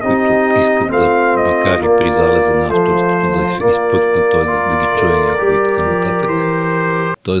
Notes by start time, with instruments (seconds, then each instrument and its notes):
0.00 tuba C4, trombone D#4, horn G4, trumpet D#5
0.88 tuba A3, trombone C4, horn F4, trumpet F5
1.36 trumpet D#5
1.78 trombone A#3, tuba A#3, trumpet D5
2.67 trombone F3, tuba A3, trumpet C5
3.58 trombone A#3, tuba A#3, trumpet D5
4.46 trombone F4, horn A#4
4.94 tuba A3
5.38 tuba G3, trombone G4
5.85 tuba F3
6.26 tuba E3, trumpet C5